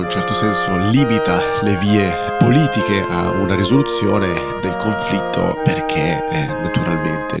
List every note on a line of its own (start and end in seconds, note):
0.00 0.94 F3
0.00 0.92 G#4
0.00 0.94 D5
0.00 0.93 F5
0.94 1.84 D#3
0.94 1.85 A#4
0.94 1.40 D#5
0.94 1.85 G5
1.40 1.63 D5
1.64 1.87 C#5
1.84 2.76 G#3
1.84 2.76 G#4
1.84 3.69 C5
1.84 2.77 F5
2.76 3.69 A3
2.76 4.61 F4
2.76 3.67 C5
3.67 4.15 A#3
3.67 6.46 A#4
3.67 4.60 D5
4.15 4.61 G#3
4.61 5.07 F#3
4.61 5.53 A#3
4.61 5.55 D#5
5.07 5.53 F3
5.53 6.45 D#3
5.53 7.37 D#4
5.53 6.47 G5
6.46 7.37 G#3
6.46 7.37 G#4
6.46 7.37 C5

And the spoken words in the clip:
un certo senso limita le vie politiche a una risoluzione del conflitto perché eh, naturalmente